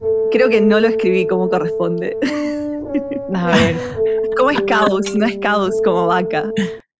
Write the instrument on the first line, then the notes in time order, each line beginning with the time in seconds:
tuba
0.01 A3
2.25 D4
2.85 C#4
3.42 B3
3.94 A3
4.51 G3
5.66 A3